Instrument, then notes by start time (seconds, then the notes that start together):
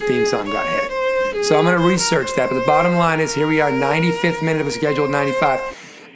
violin
0.00 G#4
0.45 C#5
0.89 C5
1.33 G#4
1.77 C5
1.97 A#4
2.21 C5
3.07 A#4
4.84 C5